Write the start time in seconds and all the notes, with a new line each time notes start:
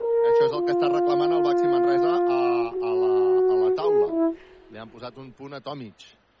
0.00 A#4
0.53 F4
2.71 F#4
3.80 G#4
4.07 E4